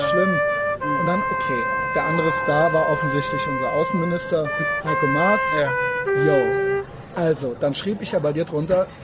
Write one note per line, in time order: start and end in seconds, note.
0.00 0.80 D5
0.80 4.44 C5
4.44 4.84 D5
4.86 5.65 C5
5.65 6.05 B4
6.05 6.86 G4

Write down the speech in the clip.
Ja. schlimm. Und dann, okay, der andere Star war offensichtlich unser Außenminister Heiko Maas. Ja. Yo. Also, dann schrieb ich ja bei dir drunter,